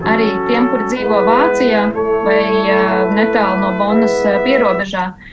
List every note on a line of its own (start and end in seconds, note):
0.00 0.96 F#3
0.00 0.98 C#4
0.00 0.97 F#4
0.00 0.96 A4
0.96 1.93 G#3
0.96 1.92 B3
0.96 4.83 E4
0.96 1.92 B4
1.92 3.86 A3
1.92 2.91 C#5
2.91 3.88 B4
3.86 4.83 G#3
3.86 4.83 B3
3.86 4.83 E5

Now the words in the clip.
arī tiem, kuri dzīvo Vācijā, vai netālu no Bonas pierobežā.